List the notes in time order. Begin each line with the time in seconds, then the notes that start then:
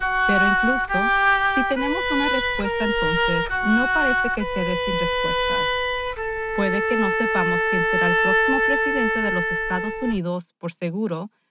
0.00 F#4
0.87 G4
1.74 B4
2.63 A#4
3.49 F#4
4.39 B4
6.16 A4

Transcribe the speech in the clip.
Pero incluso si tenemos una respuesta entonces, no parece que quede sin respuestas. Puede que no sepamos quién será el próximo presidente de los Estados Unidos por seguro